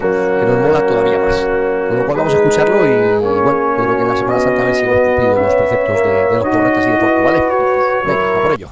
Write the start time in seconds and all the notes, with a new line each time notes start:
0.00 F#3 A#3 C#4 F#4
2.13 G#3 D#4 G#4 B4
3.20 A#3 C#4 C#5
3.78 F#4
4.27 B3 D#5
4.81 B3
5.36 C#4 C#5 E5
5.91 A#3
6.42 D#4 F#4 D#5
6.96 E4 B4
7.49 F#4 C#5
8.03 F#3 E4 A#4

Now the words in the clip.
que nos mola todavía más. Con lo cual vamos a escucharlo y bueno, yo creo que en la Semana Santa a ver si hemos cumplido los preceptos de, de los porretas y de Portu, ¿vale? Venga, a por ello.